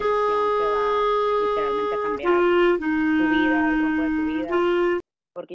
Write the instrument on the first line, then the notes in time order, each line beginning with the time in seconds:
clarinet
0.00 G#4
2.23 F4
2.78 D#4
4.48 F4